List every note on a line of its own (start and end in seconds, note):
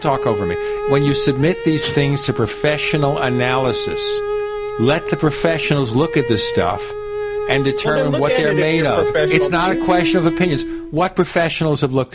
0.00 1.40 G#4
1.40 2.11 A#4
2.11 5.99 G#4
6.00 6.70 A#4
6.72 8.11 G#4
8.11 8.82 A#4
8.83 9.17 G#4
9.17 9.50 F#4
9.50 10.92 E4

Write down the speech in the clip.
talk over me. When you submit these things to professional analysis, let the professionals look at this stuff and determine look what they're made of. It's not a question of opinions. What professionals have looked